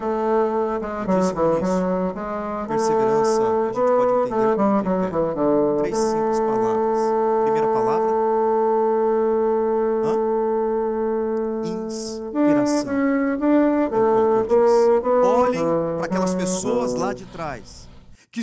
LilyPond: \new Staff \with { instrumentName = "bassoon" } { \time 4/4 \tempo 4 = 112 a4. gis8 fis8 e8 fis4 | gis4 a2 b4 | a8 g8 fis8 e8 d4 a4~ | a1~ |
a1~ | a2. d'4 | cis'4 d'4 a4 ais4 | b4 e4 fis4 b,4 | }